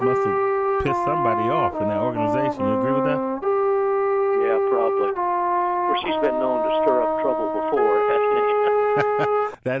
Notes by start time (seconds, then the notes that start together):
0.00 G4
0.86 F4
1.72 D#4
2.13 D4
2.55 C4
3.42 G4
5.15 F4
6.06 D#4
7.76 G#4